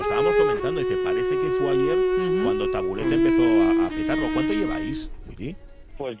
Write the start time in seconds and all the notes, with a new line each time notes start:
0.00 G#4
0.58 F#4
3.02 E4
3.90 D#4